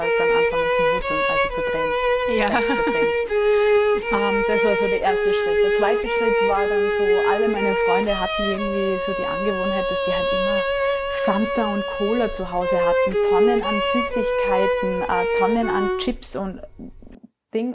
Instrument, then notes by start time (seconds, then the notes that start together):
violin
0.00 A#4
0.50 B4
1.01 C#5
1.49 B4
2.50 A#4
3.28 G#4
4.01 A#4
5.05 G#4
6.04 A#4
6.55 G#4
7.55 A#4
8.07 D#5
8.57 C#5
12.60 C5
13.12 G#4
13.62 C#5
14.10 B4
15.09 A#4
15.62 F#4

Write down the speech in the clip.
halt dann anfangen zum Wurzeln, also zu drehen, ja. selbst zu drehen. ähm, das war so der erste Schritt. Der zweite Schritt war dann so, alle meine Freunde hatten irgendwie so die Angewohnheit, dass die halt immer Fanta und Cola zu Hause hatten, Tonnen an Süßigkeiten, äh, Tonnen an Chips und Ding.